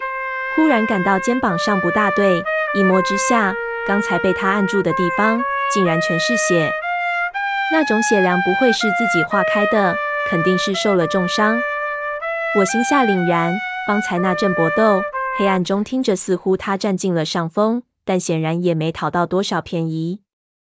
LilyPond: \new Staff \with { instrumentName = "trumpet" } { \time 4/4 \tempo 4 = 123 c''2. d''4~ | d''4 dis''8 d''8 c''4 ais'4~ | ais'2 c''4 cis''4 | dis''2 f''4 g''4 |
gis''4 g''4 f''4 dis''4 | d''2 e''8 d''4.~ | d''4 e''4 g''4 fis''4~ | fis''4 d''2 c''4 | }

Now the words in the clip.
忽然感到肩膀上不大对，一摸之下，刚才被他按住的地方，竟然全是血。那种血量不会是自己化开的，肯定是受了重伤。我心下凛然，方才那阵搏斗，黑暗中听着似乎他占尽了上风，但显然也没讨到多少便宜。